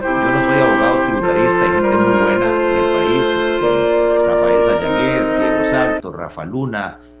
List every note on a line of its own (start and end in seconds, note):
0.00 1.20 C3
0.00 1.19 E4
0.00 1.22 G4
0.00 3.60 C5
1.19 1.79 F3
1.19 4.79 F4
1.19 1.82 A4
1.80 2.40 G3
1.80 2.40 A#4
2.40 3.60 A3
2.40 4.20 C5
3.60 4.80 A#3
3.60 4.79 D5
4.22 5.40 A#4
4.79 6.00 C4
4.79 6.00 D#4
4.79 6.00 D#5
5.40 6.00 A4